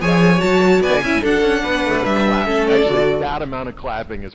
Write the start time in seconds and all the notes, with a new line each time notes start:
0.00 F3 G#4 C#5 G#5
0.38 F#3 F#4 A5
0.80 B3 D5 G#5
1.01 C#4 E4 E5
1.20 D4 A4 F#5
1.41 C#4
1.62 B3 B4
1.84 A3
2.05 G3 E5
2.44 A3 C#4 A4
2.67 D5
2.85 D3 F#4